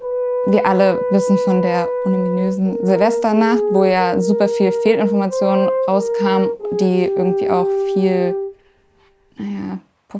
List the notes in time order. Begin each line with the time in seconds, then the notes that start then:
0.00 B4
2.65 A#4
3.27 G#4
3.97 A#4
5.29 C5
5.91 A#4
6.59 G#4
6.89 G4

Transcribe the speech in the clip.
wir alle wissen von der ominösen Silvesternacht, wo ja super viel Fehlinformationen rauskam, die irgendwie auch viel, naja,